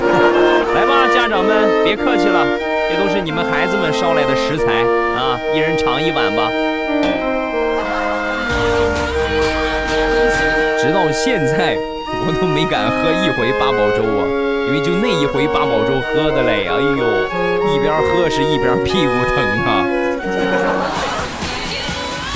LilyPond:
<<
  \new Staff \with { instrumentName = "oboe" } { \time 4/4 \tempo 4 = 92 ais'8 c''8 d''4 dis''4 f''4 | g''4 f''4 dis''4 d''4 | g''1 | f''2 g''2~ |
g''2 ais''4. gis''8~ | gis''4 fis''8 f''2 fis''8~ | fis''4. f''8 fis''8 gis''8 ais''4~ | ais''4 gis''2 fis''4 | }
  \new Staff \with { instrumentName = "viola" } { \time 4/4 f'4 ais'4 a'4 ais'4~ | ais'4 c''2 ais'4~ | ais'2. c''4~ | c''4 ais'2.~ |
ais'2~ ais'8 dis''4.~ | dis''8 c''4 cis''2~ cis''8~ | cis''8 ais'8 c''8 cis''2 c''8 | ais'4 dis''4 cis''8 b'8 ais'4 | }
  \new Staff \with { instrumentName = "horn" } { \time 4/4 d'8 dis'8 f'4 dis'4 f'4 | dis'8 d'8 c'2 f'4 | dis'1~ | dis'4 d'4 dis'2~ |
dis'2~ dis'8 fis'4 dis'8~ | dis'8 gis'2. cis'8~ | cis'8 dis'4 gis'8 fis'8 gis'4 fis'16 f'16 | fis'2 f'4 cis'4 | }
  \new Staff \with { instrumentName = "bassoon" } { \time 4/4 ais2 c'4 d'4 | dis'4 a2 ais4 | dis2 dis'8 d'8 c'8 ais8 | gis4 ais4 dis2~ |
dis2~ dis8 dis'4 c'8~ | c'8 gis4 cis'4. b8 ais8~ | ais8 dis4 cis8 dis8 f8 fis8 ais8 | dis'8 cis'8 b4 cis'4 fis4 | }
>>